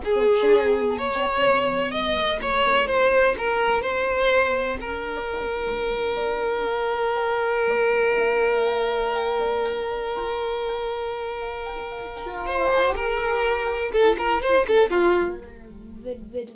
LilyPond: \new Staff \with { instrumentName = "violin" } { \time 4/4 \tempo 4 = 125 gis'2 cis''2 | dis''4 cis''4 c''4 ais'4 | c''2 ais'2~ | ais'1~ |
ais'1~ | ais'1~ | ais'2 c''4 ais'4~ | ais'4 a'8 ais'8 c''8 a'8 f'4 | }